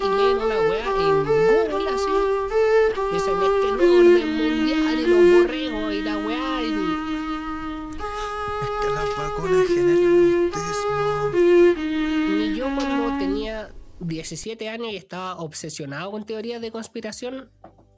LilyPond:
\new Staff \with { instrumentName = "viola" } { \time 4/4 \tempo 4 = 143 g'4 a'4 g'4 a'4 | g'2 a'4 g'4~ | g'4 f'4 dis'2 | f'4 dis'2.~ |
dis'2. gis'4~ | gis'2~ gis'8 fis'8 f'4~ | f'4 gis'2 f'4 | dis'2 cis'2 | }